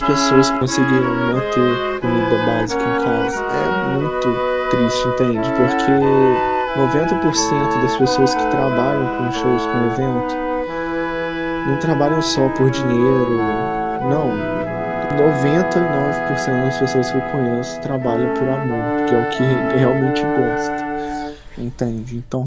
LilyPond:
<<
  \new Staff \with { instrumentName = "flute" } { \time 4/4 \tempo 4 = 90 gis'4 cis''4 dis''4 gis''4 | fis''2 dis''2 | e''8 fis''8 a''4 gis''4 a''4 | fis''4 e''8 fis''2~ fis''8 |
gis''1 | fis''4. e''2~ e''8~ | e''1 | fis''4 e''4 fis''2 | }
  \new Staff \with { instrumentName = "oboe" } { \time 4/4 e'4 gis'8 ais'8 c''4 b'4 | cis''8 b'8 ais'4 b'2 | a'4 b'2 cis''4 | b'2 cis''4 b'4~ |
b'2. cis''4~ | cis''4 b'4 gis'2~ | gis'2. a'4~ | a'1 | }
  \new Staff \with { instrumentName = "clarinet" } { \time 4/4 cis'4 e'4 gis'8 fis'8 e'8 dis'8 | cis'4 fis'2. | e'4 fis'4 e'2 | dis'4 e'2 dis'4 |
e'1~ | e'4 dis'4 b2~ | b2. cis'4 | d'4 cis'4 d'2 | }
  \new Staff \with { instrumentName = "bassoon" } { \time 4/4 cis4 cis'4 gis4 f4 | ais4 gis8 fis8 b2 | cis'4 dis'4 e'4 a4 | b8 a8 gis4 a4 b4 |
e2 e'8 dis'8 cis'8 b8 | a4 b4 e2~ | e2. a4 | d4 a,4 d2 | }
>>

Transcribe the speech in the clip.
pessoas conseguiram manter comida básica em casa. É muito triste, entende? Porque 90% das pessoas que trabalham com shows, com evento, não trabalham só por dinheiro. Não. 99% das pessoas que eu conheço trabalham por amor, porque é o que realmente gosta. Entende? Então